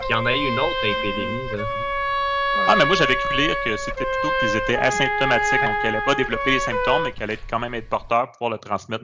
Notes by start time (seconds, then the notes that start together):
0.00 C5
1.57 C#5
3.96 C5
4.73 G#4
6.31 C#5
6.71 B4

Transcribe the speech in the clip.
qu'il y en ait une autre épidémie. Là. Ah, mais moi, j'avais cru lire que c'était plutôt qu'ils étaient asymptomatiques, donc qu'ils n'allaient pas développer les symptômes, mais qu'ils allaient quand même être porteurs pour pouvoir le transmettre.